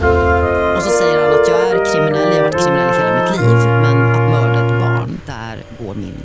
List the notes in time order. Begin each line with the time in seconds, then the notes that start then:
0.00 A3 C4 F4 F5
0.40 D#5
0.81 A#3 D5
1.27 A3
1.70 G3 A#4 D#5
2.10 D#3 G4 D5
2.51 F3 F4 A4 C5
2.98 D#4
3.36 A#2 C#4 F4 A#4